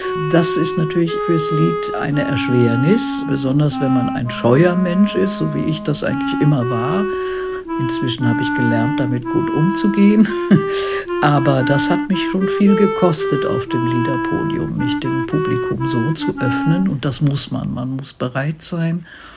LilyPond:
\new Staff \with { instrumentName = "clarinet" } { \time 4/4 \tempo 4 = 114 fis'2 gis'2 | cis'2. c'4 | gis2.~ gis8 cis'8~ | cis'8 fis'2 e'4 d'8~ |
d'4. e'2 f'8 | g'4 f'8 e'8 d'4 e'8 g'8 | a'4 g'4 e'2 | d'8 e'8 fis'4 e'8. d'16 cis'4 | }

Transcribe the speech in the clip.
Das ist natürlich fürs Lied eine Erschwernis, besonders wenn man ein scheuer Mensch ist, so wie ich das eigentlich immer war. Inzwischen habe ich gelernt, damit gut umzugehen. Aber das hat mich schon viel gekostet auf dem Liederpodium, mich dem Publikum so zu öffnen. Und das muss man. Man muss bereit sein,